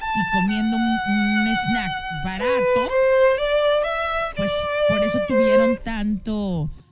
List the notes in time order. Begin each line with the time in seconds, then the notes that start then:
0.00 A5
0.48 F#5
2.40 B4
2.89 C5
3.37 D5
3.83 E5
4.36 D5
5.29 C5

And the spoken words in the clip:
y comiendo un, un snack barato, pues por eso tuvieron tanto,